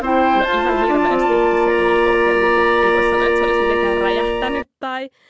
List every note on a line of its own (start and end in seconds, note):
0.00 0.42 C4
0.00 0.45 E4
0.00 0.86 C5
0.00 0.43 G5
0.43 4.62 F4
0.43 0.66 F4
0.43 1.69 A5
0.66 0.87 E4
0.88 1.08 D4
0.88 4.62 D5
1.08 1.27 C4
1.27 4.62 A#3
1.69 4.62 A#5